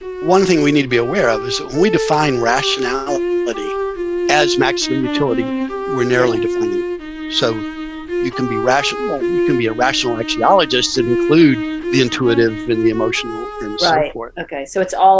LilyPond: \new Staff \with { instrumentName = "viola" } { \time 4/4 \tempo 4 = 137 fis'2 g'2 | a'4 g'2 f'4 | g'4 f'2 dis'8 d'8 | c'4 g'4 f'2 |
dis'2~ dis'8 f'8 g'4 | gis'4 f'4 dis'2~ | dis'4 f'4 dis'4 f'8 dis'8 | cis'8 dis'8 f'8 fis'8 gis'2 | }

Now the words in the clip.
One thing we need to be aware of is that when we define rationality as maximum utility, we're narrowly defining it. So you can be rational, you can be a rational axiologist and include the intuitive and the emotional and right. so forth. Okay. So it's all